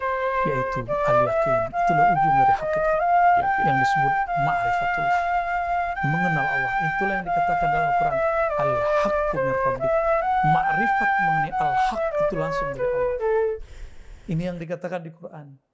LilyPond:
\new Staff \with { instrumentName = "flute" } { \time 4/4 \tempo 4 = 141 c''2 d''4 e''4 | f''4 g''4 dis''4 f''4 | g''2 f''2~ | f''2 g''2~ |
g''4 f''2 e''4 | d''2 c''4 e''4 | fis''4 g''2 fis''4 | e''8 d''8 cis''4 b'4 a'4 | }